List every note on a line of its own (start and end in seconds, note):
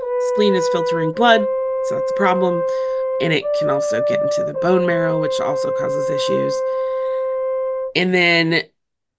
0.00 1.13 B4
1.14 3.40 C5
3.41 4.54 D5
4.54 7.93 C5